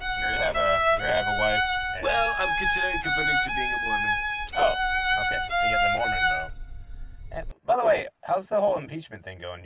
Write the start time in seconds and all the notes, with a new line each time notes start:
0.00 F#5
0.54 E5
0.99 F#5
2.04 G#5
3.03 F#5
3.48 G#5
4.52 F#5
5.49 F5
5.99 F#5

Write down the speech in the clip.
you already have a you already have a wife. And, Well, I'm considering converting to being a Mormon. Oh, okay. To get the Mormon vote. And by the way, how's the whole impeachment thing going?